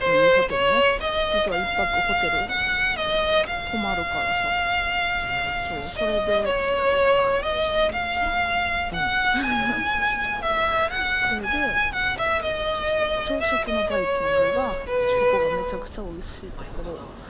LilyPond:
\new Staff \with { instrumentName = "violin" } { \time 4/4 \tempo 4 = 121 c''4 cis''4 dis''4 f''4~ | f''4 fis''4 dis''4 f''4~ | f''1 | dis''4 cis''2 dis''4 |
f''2 fis''4 gis''4~ | gis''4 e''4 fis''4 gis''4 | fis''8 e''8 dis''2 e''8 dis''8 | cis''2 b'2 | }